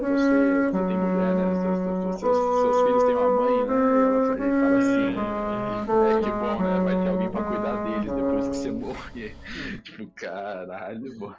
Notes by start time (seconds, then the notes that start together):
0.00 C#4
0.72 F#3
2.21 B3
3.66 C4
4.37 C#4
5.15 G#3
5.86 A3
6.20 G#3
6.57 F#3
7.34 G#3
8.04 C#3